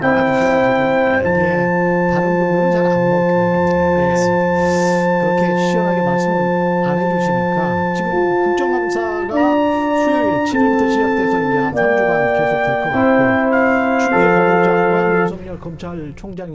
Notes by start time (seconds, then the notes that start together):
0.00 C4 E4 C5 G5
1.20 F3 F4 A5
8.11 F4
9.30 D4 D5 A#5
10.51 C4 A4 A5
11.71 A#3 D5 G5
12.92 C4 E4 C5
13.51 F5
14.12 F3 A4